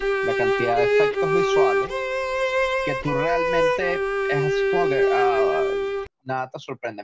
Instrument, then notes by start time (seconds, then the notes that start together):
violin
0.00 G4
0.75 G#4
1.14 G4
1.89 C5
3.05 B4
3.78 G4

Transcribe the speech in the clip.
la cantidad de efectos visuales que tú realmente es así como que ah, nada te sorprende.